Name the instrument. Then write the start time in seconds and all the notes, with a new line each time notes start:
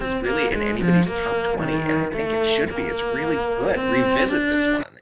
cello
0.00 C4
0.25 A#3
0.54 G#3
0.82 F3
1.06 A#3
1.58 D#3
2.13 A3
2.70 A#3
3.75 C4
4.29 D4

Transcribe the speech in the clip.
is really in anybody's top 20 and i think it should be. It's really good. Revisit this one.